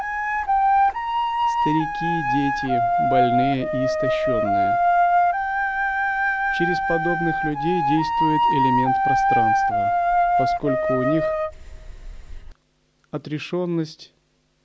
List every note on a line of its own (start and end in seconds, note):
0.00 0.44 G#5
0.47 0.91 G5
0.93 1.79 A#5
1.79 2.67 G#5
2.67 3.55 F5
3.58 4.44 D#5
4.44 5.32 F5
5.32 7.52 G5
7.54 7.97 G#5
7.97 8.85 A#5
8.85 9.71 G5
9.71 10.59 F5
10.63 11.51 D#5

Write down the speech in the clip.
Старики, дети, больные и истощенные. Через подобных людей действует элемент пространства, поскольку у них отрешенность